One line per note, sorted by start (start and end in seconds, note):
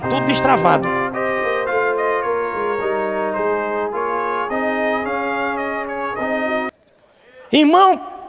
0.01 0.58 C3
0.01 0.84 D#4
0.01 1.12 G4
0.01 0.81 C5
0.58 1.42 C4
0.81 1.12 F4
0.81 1.09 D5
1.12 1.66 G4
1.12 2.24 C5
1.12 1.66 D#5
1.43 1.69 A#3
1.66 2.24 A3
1.66 2.78 F4
1.66 1.94 F5
1.96 2.22 D#5
2.22 2.52 A#3
2.22 3.36 A#4
2.22 3.33 C#5
2.54 2.80 G#3
2.80 3.37 G3
2.80 3.91 D#4
3.33 3.92 G#3
3.33 6.44 G#4
3.33 3.89 C5
3.91 4.48 A#3
3.91 4.48 F4
3.91 4.49 C#5
4.49 5.04 C4
4.49 5.03 D#4
4.49 5.05 D#5
5.03 6.15 C#4
5.03 6.16 C#4
5.03 5.57 F5
5.57 5.85 D#5
5.88 6.15 C#5
6.15 6.69 C4
6.15 6.69 D#4
6.15 6.69 D#5
6.45 6.69 F#4